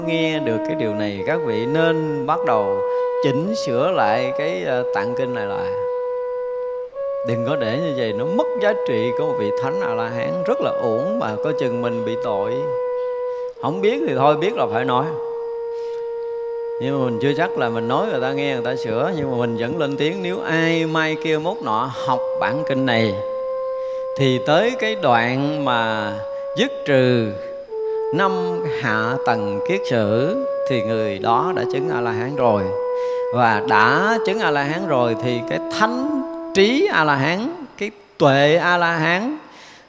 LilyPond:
\new Staff \with { instrumentName = "horn" } { \time 4/4 \tempo 4 = 52 dis'4 ais'4 b'4 cis''4 | b'2 cis''4 b'4~ | b'8. cis''4 b'2 ais'16~ | ais'1~ |
ais'2. c''4~ | c''2 cis''2 | a'4 b'4 cis''4 fis'4 | b'4 a'4 e'2 | }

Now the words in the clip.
nghe được cái điều này, các vị nên bắt đầu chỉnh sửa lại cái ờ, tạng kinh này lại đừng có để như vậy, nó mất giá trị của một vị thánh a la hán rất là ổn mà có chừng mình bị tội. Không biết thì thôi biết là phải nói. Nhưng mà mình chưa chắc là mình nói người ta nghe, người ta sửa, nhưng mà mình vẫn lên tiếng, nếu ai mai kia mốt nọ học bản kinh này, thì tới cái đoạn mà dứt trừ năm hạ tầng kiết sử, thì người đó đã chứng a la hán rồi và đã chứng a la hán rồi thì cái thánh trí a la hán cái tuệ a la hán